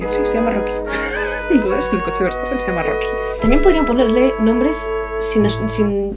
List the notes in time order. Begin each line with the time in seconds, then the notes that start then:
0.00 G#3 B3 D#4 G#4
0.85 C#4 A#4
1.14 D#4 G#4 B4
1.41 B4
1.68 F#3 F#4 C#5
1.98 A#4
2.23 B3 B4 D#5
2.81 A3
3.38 G#3 E4 E5
3.96 A3 A4 C#5
5.38 A2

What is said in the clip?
él, sí, se llama Rocky. Entonces el coche de Verstappen se llama Rocky. También podrían ponerle nombres sin, sin